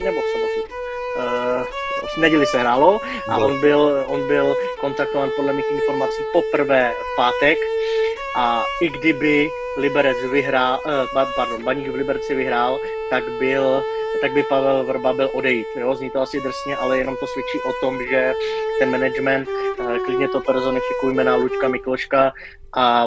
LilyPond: \new Staff \with { instrumentName = "violin" } { \time 4/4 \tempo 4 = 88 a'4 b'4. cis''8 d''4 | cis''2 b'4 a'4~ | a'2 b'4 a'4 | cis''4 b'2. |
cis''4 a'2.~ | a'1 | cis''4 b'4. a'4.~ | a'8 g'8 fis'4 b'4 a'8 g'8 | }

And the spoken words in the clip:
nebo v sobotu. Uh, v neděli se hrálo a on byl, on byl kontaktován podle mých informací poprvé v pátek a i kdyby Liberec vyhrál, uh, pardon, Baník v Liberci vyhrál, tak, byl, tak by Pavel Vrba byl odejít. Jo? Zní to asi drsně, ale jenom to svědčí o tom, že ten management, uh, klidně to personifikujme na Luďka Mikloška a